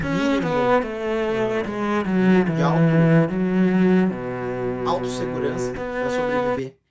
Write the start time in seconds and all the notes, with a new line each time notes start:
0.02 C#4
0.42 B3
0.82 A3
1.65 G#3
2.05 F#3
2.47 E3
3.28 F#3
4.10 B2
5.76 B3